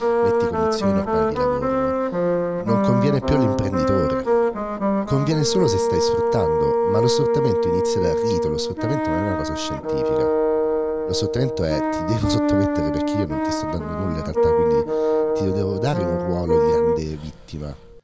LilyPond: \new Staff \with { instrumentName = "bassoon" } { \time 4/4 \tempo 4 = 113 ais4 a8 g8 a8 b8 c'4 | f4 g4 c4 c'4 | ais8 gis8 g8 gis8 ais2~ | ais1~ |
ais8 dis'2 dis4.~ | dis2 dis'4 d'4~ | d'4 dis'4 gis4 ais4 | dis2 f4 ais4 | }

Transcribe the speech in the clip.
metti condizioni normali di lavoro non conviene più all'imprenditore, conviene solo se stai sfruttando, ma lo sfruttamento inizia dal rito, lo sfruttamento non è una cosa scientifica. Lo sfruttamento è ti devo sottomettere perché io non ti sto dando nulla in realtà, quindi ti devo dare un ruolo di grande vittima